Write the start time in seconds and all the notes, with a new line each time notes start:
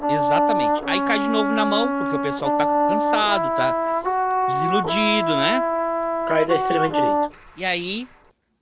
0.00 D4
0.81 C#4
2.42 D4
3.24 E4
4.04 F#4
4.86 E4
6.49 F#4
6.90 D4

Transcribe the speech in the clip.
Exatamente. Aí cai de novo na mão, porque o pessoal tá cansado, tá desiludido, né? Cai da extrema direita. E aí,